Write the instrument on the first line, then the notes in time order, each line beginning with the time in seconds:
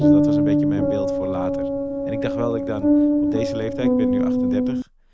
tuba
0.00 D4
0.78 C#4
2.81 D4
3.32 C#4
3.82 B3